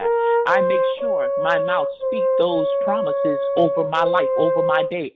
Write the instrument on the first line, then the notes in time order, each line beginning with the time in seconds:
horn
0.01 A#4
0.47 C5
0.97 C#5
1.99 C5
2.47 C#5
3.93 C5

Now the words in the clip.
that. I make sure my mouth speak those promises over my life, over my day,